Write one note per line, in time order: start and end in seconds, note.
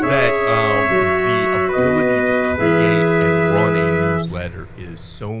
0.00 0.88 C#4
0.00 0.86 G#4
0.00 1.68 C#5
0.00 1.71 E5
0.88 1.74 F#3
0.88 2.57 F#4
1.68 4.21 B4
1.68 2.57 D#5
1.76 2.58 B3
2.57 4.27 E3
2.57 4.26 G#4
2.57 4.28 E5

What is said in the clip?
that um, the ability to create and run a newsletter is so